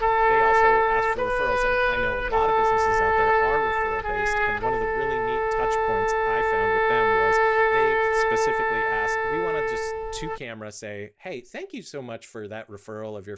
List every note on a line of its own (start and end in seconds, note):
0.00 1.15 A4
1.17 2.31 B4
2.31 4.03 A4
4.03 4.60 G#4
4.62 10.38 A4